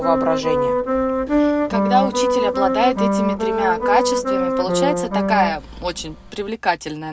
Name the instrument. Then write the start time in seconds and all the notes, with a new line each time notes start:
bassoon
0.00 C4
0.41 B3
0.85 C4
1.27 D4
1.70 G3
2.11 B3
2.52 C4
2.95 G3
3.37 A3
3.79 B3
4.23 C4
4.66 F3
5.10 G3